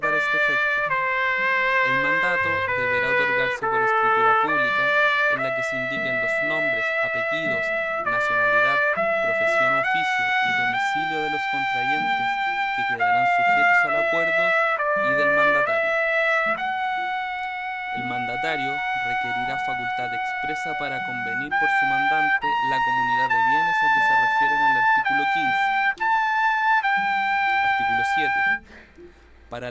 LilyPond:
\new Staff \with { instrumentName = "trumpet" } { \time 4/4 \tempo 4 = 67 d''4 c''2 b'4 | a'4 d''4 e''2~ | e''4 d''4 e''4 fis''4 | g''2~ g''8 f''4 e''8~ |
e''8 d''4 e''4 fis''4.~ | fis''1 | g''4 ais''4 a''2 | g''4 a''4 g''2 | }